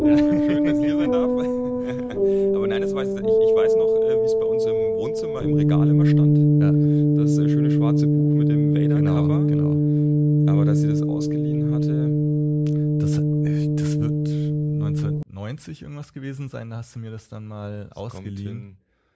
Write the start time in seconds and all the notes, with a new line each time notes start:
0.00 D4
1.04 B3
2.15 G3
3.21 A3
5.40 D3